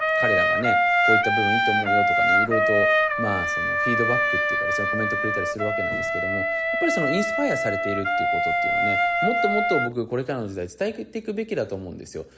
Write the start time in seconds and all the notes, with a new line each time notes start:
0.00 D#5
0.63 F5
1.23 G5
1.85 F5
2.50 D#5
3.09 D5
5.58 E5
8.04 F5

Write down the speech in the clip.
彼らがね、こういった部分いいと思うよとかね、いろいろと、まあ、その、フィードバックっていうかですね、コメントくれたりするわけなんですけども、やっぱりその、インスパイアされているっていうことっていうのはね、もっともっと僕、これからの時代伝えていくべきだと思うんですよ。